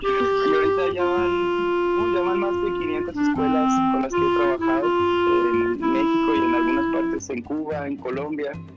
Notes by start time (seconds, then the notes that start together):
0.02 G4
0.96 F4
3.13 D4
3.34 C4
4.10 F4
4.58 E4
4.80 F4
5.79 E4